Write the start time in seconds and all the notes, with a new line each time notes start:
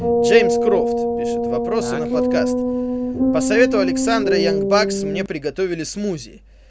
0.00 A#3
2.10 B3
3.18 C4
4.21 G3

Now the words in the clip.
Джеймс Крофт пишет. Вопросы Так. на подкаст. По совету Александра Янгбакс мне приготовили смузи.